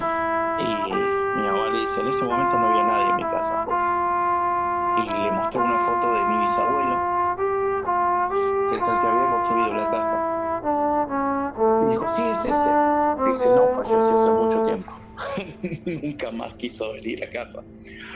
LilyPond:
\new Staff \with { instrumentName = "trombone" } { \time 4/4 \tempo 4 = 130 e'2 g'2~ | g'4 f'2 e'4 | f'2. e'4 | f'1 |
g'4 f'4 g'4 f'4~ | f'4 e'2 d'4 | cis'4 a4 e'4 d'4~ | d'8 c'8 b4 a2 | }